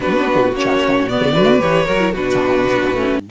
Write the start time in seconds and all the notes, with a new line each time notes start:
0.00 B3 D4 F#4 B4
0.52 A#3 C#4 C#5
1.08 B3 D5
1.33 D3 F#4 B4
1.59 E3 G4 C#5
1.85 F#3 F#4 A#4
1.99 E4
2.12 B2 D4 F#4 B4
2.68 B3
2.93 A3 C#4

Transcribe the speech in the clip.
ihre Botschaft einbringen, zahlen sie dann einen